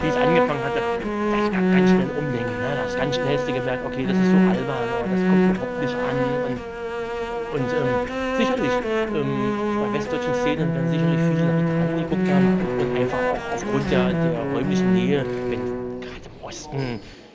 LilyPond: \new Staff \with { instrumentName = "cello" } { \time 4/4 \tempo 4 = 119 b4 ais4 gis4 fis4 | b1 | fis4 ais4 fis4 b4~ | b4 ais2 b4 |
c'4 b8 a8 gis2 | b4 e2. | fis4 b,4 b8 ais8 gis8 fis8 | e8 cis8 fis4 b,2 | }